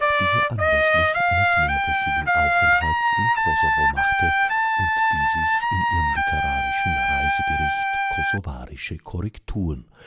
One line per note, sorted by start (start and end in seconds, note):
0.00 0.53 D5
0.58 1.14 D#5
1.14 1.68 F5
1.68 2.24 G5
2.26 2.81 F5
2.81 3.36 A#5
3.36 3.92 A5
3.95 4.49 G5
4.49 5.60 A5
5.60 6.16 A#5
6.16 8.38 G5